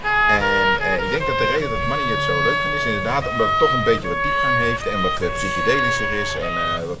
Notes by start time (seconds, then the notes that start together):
0.03 G#4
0.40 A#4
0.79 G#4
0.98 A#4
1.19 C5
1.59 C#5
3.20 D#5
4.03 C#5
4.80 D#5
5.20 C#5
6.41 D#5